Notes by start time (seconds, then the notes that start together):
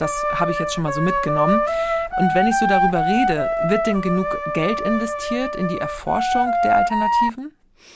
0.00 D5
0.85 C#5
1.25 D5
1.66 E5
2.10 F#5
2.50 G5
2.92 F#5
3.35 E5
3.93 D5
6.05 F#5
6.46 F5
6.89 A#5